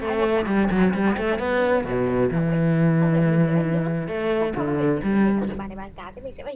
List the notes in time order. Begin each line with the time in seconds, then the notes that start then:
0.00 A3
0.46 G3
0.70 F#3
0.93 G3
1.17 A3
1.39 B3
1.84 B2
2.31 E3
4.07 A3
4.56 D3
5.03 G3